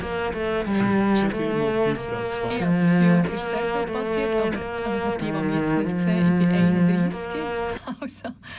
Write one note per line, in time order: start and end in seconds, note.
0.00 0.32 A#3
0.33 0.65 A3
0.65 1.30 G3
1.32 1.95 A3
1.95 2.59 A#3
2.59 3.24 F3
3.27 3.87 A#3
3.87 4.52 A3
4.55 5.19 A#3
5.20 5.84 D#3
5.84 7.11 F3
7.11 7.76 A#3